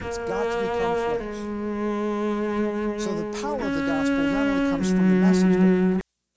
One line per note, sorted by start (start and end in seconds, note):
0.01 1.19 A#3
1.19 3.59 G#3
3.61 4.79 C#4
4.79 5.99 F#3